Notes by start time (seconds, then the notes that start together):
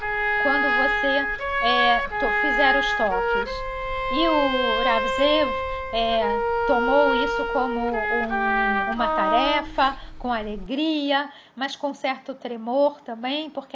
0.00 G#4
1.39 C#5
2.10 G#4
3.10 A#4
3.45 C5
6.20 A#4
7.92 G#4
8.29 G4
8.96 D#4